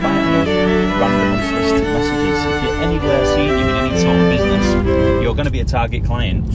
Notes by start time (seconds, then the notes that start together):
0.00 G3 C#4 E4 E5
0.24 E3
0.44 F#3 D4 A4 D5
0.66 E5
0.88 G3 B4
1.39 A3 C#4 A4
1.82 D3 D4 F#5
2.99 B3 G4 D5
3.47 C4 E5
3.89 F3 A4 D5
4.37 G3 B3 G4
4.62 F4
4.84 C3 G3 E4 C5